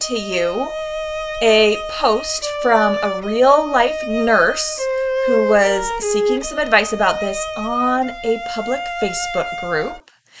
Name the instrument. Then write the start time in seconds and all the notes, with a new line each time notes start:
violin
0.00 D#5
2.41 D5
3.22 D#5
4.78 C5
5.62 A#4
6.01 G#4
6.41 D#5
8.01 F5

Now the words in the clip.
to you a post from a real life nurse who was seeking some advice about this on a public Facebook group.